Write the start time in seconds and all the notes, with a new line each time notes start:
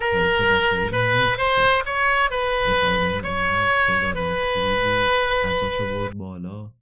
0.00 A#4
0.92 B4
1.37 C5
1.85 C#5
2.30 B4
3.23 C#5
4.14 B4